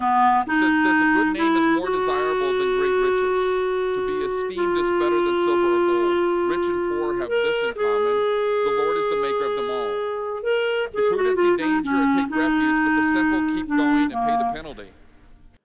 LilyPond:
\new Staff \with { instrumentName = "clarinet" } { \time 4/4 \tempo 4 = 132 b4 dis'2 e'4 | fis'1~ | fis'2 f'2~ | f'1 |
ais'4 gis'2.~ | gis'2. ais'4 | gis'8 fis'8 f'8 dis'8 cis'4 dis'4~ | dis'2 d'4 ais4 | }